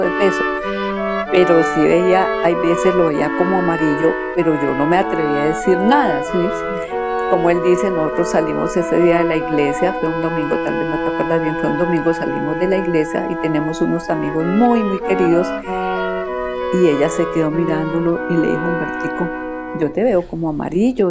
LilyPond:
<<
  \new Staff \with { instrumentName = "flute" } { \time 4/4 \tempo 4 = 96 d''4. e''8 fis''4 e''4 | d''4 cis''4 b'2 | fis''2 e''4 fis''4 | dis''2 e''4 fis''4 |
gis''1~ | gis''1 | fis''8 e''8 fis''8 e''8 dis''8 cis''4.~ | cis''4 b'2. | }
  \new Staff \with { instrumentName = "oboe" } { \time 4/4 a'4 b'8 cis''8 d''4 cis''4 | b'4 a'2 gis'4 | cis''4 b'2 cis''4 | b'1~ |
b'1~ | b'2. e''8 dis''8 | cis''8 b'8 ais'4 b'2 | ais'4 fis'2. | }
  \new Staff \with { instrumentName = "clarinet" } { \time 4/4 fis'4 g'4 a'4. g'8 | fis'4 e'4 fis'4 e'4~ | e'4 dis'4 gis'4 fis'4~ | fis'2 e'4. dis'8 |
e'1~ | e'2~ e'8 fis'8 gis'4 | cis'4 fis'2 gis'4 | fis'8 e'8 dis'2. | }
  \new Staff \with { instrumentName = "bassoon" } { \time 4/4 d'4 g4 d4 a4 | b4 cis'4 dis'4 e'4 | a4 b4 e4 ais4 | b4 a4 gis8 e8 b4 |
e1~ | e4 e'4. dis'8 cis'8 b8 | ais8 gis8 fis4 b4 e4 | fis4 b,2. | }
>>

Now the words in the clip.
de peso pero sí veía, hay veces lo veía como amarillo, pero yo no me atrevía a decir nada. Como él dice, nosotros salimos ese día de la iglesia, fue un domingo, tal vez no te acuerdas bien, fue un domingo, salimos de la iglesia y tenemos unos amigos muy, muy queridos. Y ella se quedó mirándolo y le dijo, Humbertico, yo te veo como amarillo,